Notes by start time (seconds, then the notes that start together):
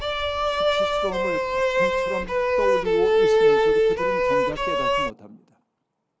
0.00 D5
1.12 C5
2.28 B4
2.84 A4
3.96 B4
4.56 C#5